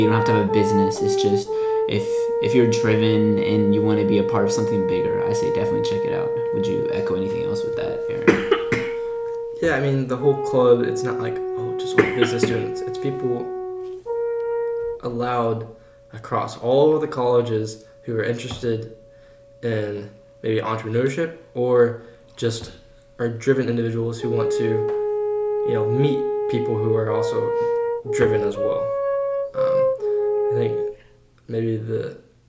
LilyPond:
\new Staff \with { instrumentName = "horn" } { \time 4/4 \tempo 4 = 62 ais'8 a'8 g'8 a'8 ais'2~ | ais'1~ | ais'2~ ais'8 gis'8 fis'4~ | fis'2~ fis'8 ais'4 cis''8~ |
cis''1~ | cis''1~ | cis''4 gis'2. | ais'4 gis'8 cis''4 c''8 gis'4 | }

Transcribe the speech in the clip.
You don't have to have a business. It's just if if you're driven and you want to be a part of something bigger, I say definitely check it out. Would you echo anything else with that, Aaron? Yeah, I mean the whole club. It's not like oh, just all business students. It's people allowed across all of the colleges who are interested in maybe entrepreneurship or just are driven individuals who want to, you know, meet people who are also driven as well. Um, I think maybe the